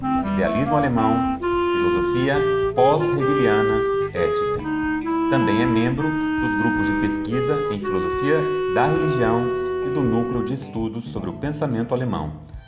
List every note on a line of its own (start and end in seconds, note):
0.01 0.22 C4
0.22 0.44 G3
0.44 0.65 A3
0.65 0.87 A#3
0.93 1.39 C4
1.39 2.30 F4
2.30 2.73 G4
2.73 2.96 G#4
2.97 3.18 F4
3.18 4.10 G4
4.13 4.59 G#4
4.59 5.02 D#4
5.02 5.94 E4
5.96 7.28 D#4
7.28 7.74 G#4
7.81 10.53 F#4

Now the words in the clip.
idealismo alemão, filosofia pós-hegeliana ética. Também é membro dos grupos de pesquisa em filosofia da religião e do núcleo de estudos sobre o pensamento alemão,